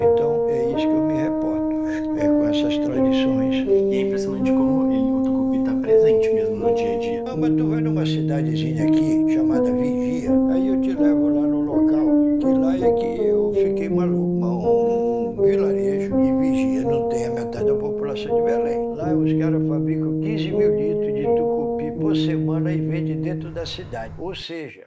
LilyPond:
\new Staff \with { instrumentName = "tuba" } { \time 4/4 \tempo 4 = 82 ais4 dis'2 d'4 | c'4 g4 c'2 | a4 ais4 dis2 | dis'4 b4 c'4 d'4 |
dis'8 d'8 c'8 ais8 gis8 g8 f4 | ais4 g4 c'4 ais4 | gis4 ais4 dis2 | gis4 ais4 dis2 | }